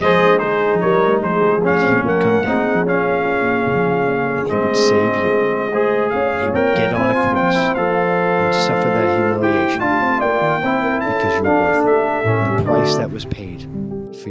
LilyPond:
<<
  \new Staff \with { instrumentName = "trumpet" } { \time 4/4 \tempo 4 = 147 dis''4 c''4 cis''4 c''4 | f''4 fis''2 f''4~ | f''2. dis''4~ | dis''2. f''4 |
g''4 gis''4 g''4 f''4~ | f''2. g''4 | a''4 g''2 a''4 | f''4 e''2 d''4 | }
  \new Staff \with { instrumentName = "horn" } { \time 4/4 c''4 gis'4 ais'4 gis'4~ | gis'4 ais'4 gis'2~ | gis'1~ | gis'2 c''4 cis''4~ |
cis''4 c''2.~ | c''1 | f''4 d''4 c''8 ais'8 a'4~ | a'2~ a'8 g'8 fis'4 | }
  \new Staff \with { instrumentName = "trombone" } { \time 4/4 gis'4 dis'2. | cis'2 dis'4 cis'4~ | cis'2. c'4~ | c'2 gis'2 |
ais'4 e'8 f'4 e'8 a'4~ | a'2. g'4 | f'2 e'2 | d'2 cis'4 a4 | }
  \new Staff \with { instrumentName = "tuba" } { \time 4/4 gis2 g4 gis4 | cis'8 c'8 ais4 c'4 cis'4~ | cis'4 cis2 gis4~ | gis2. cis'4 |
c'8 ais8 c'2 f4~ | f2 f'4 e'4 | d'8 c'8 ais4 c'4 cis'4 | d'4 a4 a,4 d4 | }
>>